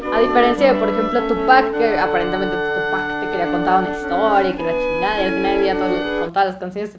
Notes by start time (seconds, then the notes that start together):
0.00 B3 D4 F#4 D5
0.27 A3
0.55 G3 B4 E5
1.15 A3 C#4 A4
1.70 D3 D4 F#5
3.41 D4
4.00 C#4
4.56 B3 B4 G#5
5.13 C#4 E4 A4
5.70 D4 F#4 F#5
6.01 G#4 B4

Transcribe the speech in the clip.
A diferencia de, por ejemplo, Tupac, que aparentemente Tupac te quería contar una historia y que la chingada, y al final del día todo lo- con todas las canciones te